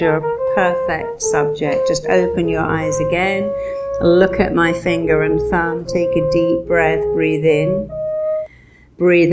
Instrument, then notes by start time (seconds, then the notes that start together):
horn
0.01 A4
0.21 A#4
0.37 C5
0.99 A#4
1.22 A4
1.62 C5
2.02 A#4
2.41 G#4
2.64 A#4
2.79 C5
3.18 C#5
4.63 C5
4.85 C#5
5.01 G#4
5.62 A#4
5.85 C5
6.65 G#4
7.47 C#5
7.89 D#5